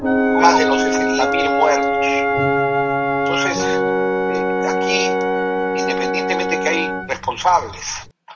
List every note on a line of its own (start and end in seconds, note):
0.00 1.17 C4
0.00 1.18 D#4
0.00 3.53 G#4
0.00 1.20 F#5
1.17 2.34 C#4
1.17 7.06 C#4
1.17 3.55 F5
2.37 3.54 C#3
3.54 7.07 F#3
3.54 7.07 A#4
3.54 7.11 F#5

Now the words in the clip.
más de los 60.000 muertos. Entonces, eh, aquí, independientemente que hay responsables,